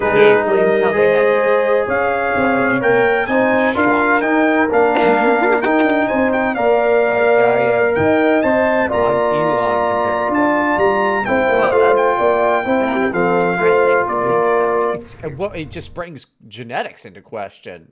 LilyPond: <<
  \new Staff \with { instrumentName = "trumpet" } { \time 4/4 \tempo 4 = 128 b'4 dis''2. | f''2 g''4 gis''4 | f''4 g''4 f''2 | g''4 gis''8 g''8 f''2~ |
f''4 g''4 a''4 ais''4~ | ais''2 a''4 ais''4 | g''4 f''8 g''2~ g''8 | f''2 d''2 | }
  \new Staff \with { instrumentName = "horn" } { \time 4/4 gis'4 ais'4 c''2 | cis''2. c''4 | ais'1~ | ais'4 c''4 d''2~ |
d''4 dis''2 d''4~ | d''1 | c''2 d''4 c''8 g'8 | a'4 c''4 ais'2 | }
  \new Staff \with { instrumentName = "trombone" } { \time 4/4 dis'2 gis'2~ | gis'2 ais'4 dis'4 | f'4 dis'4 d'2 | dis'2 ais'2~ |
ais'2 c''4 f'4~ | f'1 | e'4 f'2 e'4 | c'4 f'2. | }
  \new Staff \with { instrumentName = "tuba" } { \time 4/4 gis4 g4 gis2 | cis'4 c'4 ais4 c'4 | d'4 dis'4 ais2 | dis'8 d'8 c'4 ais2~ |
ais4 dis'4 c'4 ais4~ | ais2 d'4 g4 | c'8 ais8 a4 ais4 c'4 | f4 a4 ais2 | }
>>